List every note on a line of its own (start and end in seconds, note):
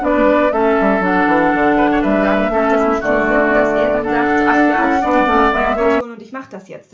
0.00 0.51 B3
0.00 0.50 D4
0.00 0.52 B4
0.00 0.52 D5
0.51 0.76 A3
0.51 1.01 C#4
0.51 1.77 A4
0.51 1.02 E5
0.81 0.99 G3
0.99 1.24 F#3
0.99 2.51 D4
0.99 2.02 F#5
1.27 1.52 E3
1.53 2.03 D3
1.77 1.89 B4
1.91 2.01 C#5
2.01 2.49 G3
2.01 2.51 B4
2.01 3.02 E5
2.49 2.99 A3
2.49 3.00 C#4
2.49 2.77 A4
2.78 3.00 E4
3.00 4.51 D3
3.00 4.00 A3
3.00 4.00 F#4
3.00 4.03 D5
4.03 4.73 D4
4.03 5.01 A4
4.03 5.53 F#5
4.51 4.76 D4
4.73 5.02 C#4
4.73 4.98 E4
5.01 5.26 B3
5.01 5.26 D4
5.01 5.76 D5
5.26 5.51 A3
5.26 5.51 C#4
5.51 5.78 G#3
5.51 5.76 B3
5.51 6.01 E5
5.76 6.01 A#3
5.76 6.01 C#4
5.76 6.01 C#5